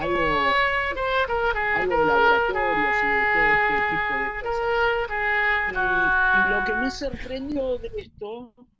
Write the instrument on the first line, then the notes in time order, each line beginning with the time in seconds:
oboe
0.00 C#5
0.95 C5
1.28 A#4
1.54 G#4
1.90 A#4
2.53 G#4
4.44 A#4
5.09 G#4
5.74 F#4